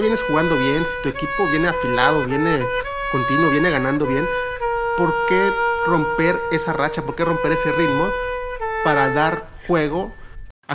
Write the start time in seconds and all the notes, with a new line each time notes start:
0.00 B4
1.14 C#5
1.70 B4
2.29 A4
2.59 B4
2.83 C#5
4.02 B4
4.60 A#4
7.18 B4
8.59 A4